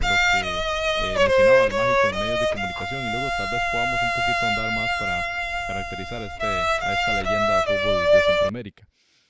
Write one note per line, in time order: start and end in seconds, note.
0.02 0.42 F5
0.42 1.16 D#5
1.16 1.27 C#5
1.27 1.69 C5
1.70 2.12 C#5
2.12 2.55 D#5
2.56 6.39 F5
6.39 6.80 E5
6.80 7.23 F5
7.24 7.66 E5
7.66 8.49 D5